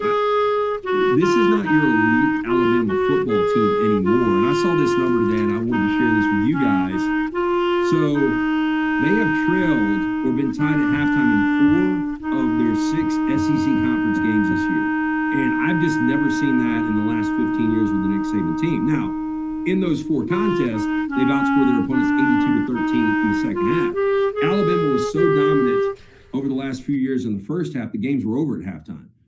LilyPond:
\new Staff \with { instrumentName = "clarinet" } { \time 4/4 \tempo 4 = 74 gis'4 fis'8 f'8 dis'4 f'8 fis'8 | gis'4 f'2 dis'4 | cis'8 dis'8 f'4 dis'2~ | dis'4 d'2 dis'4~ |
dis'1~ | dis'1~ | dis'4 f'8 dis'8 cis'4 d'4 | dis'4 f'8 g'8 gis'4 g'4 | }